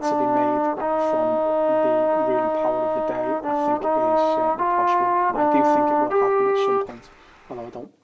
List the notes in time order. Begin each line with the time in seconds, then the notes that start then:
0.00 D4
0.80 D#4
3.42 D4
3.83 D#4
4.58 F4
5.35 D4
6.10 G4